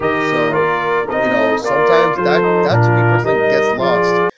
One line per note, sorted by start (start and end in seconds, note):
0.00 0.53 D#3
0.00 0.51 G4
0.00 1.35 A#4
0.00 0.54 D#5
0.51 1.07 A#3
0.51 1.05 F4
0.51 1.08 D5
1.09 1.61 C4
1.09 1.64 D#4
1.09 1.63 D#5
1.37 1.62 A4
1.61 2.15 A#3
1.61 2.42 F4
1.61 2.16 A#4
1.61 2.16 D5
2.16 2.69 F3
2.16 2.71 A4
2.16 2.70 C5
2.42 2.69 D#4
2.69 3.23 A#2
2.69 3.23 D4
2.69 3.24 F4
2.69 3.25 A#4
3.23 3.77 G3
3.23 3.77 D#4
3.23 3.78 A#4
3.23 3.79 D#5
3.78 4.30 F3
3.78 4.30 F4
3.78 4.30 G#4
3.78 4.30 D5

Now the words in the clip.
So, you know, sometimes that that to me personally gets lost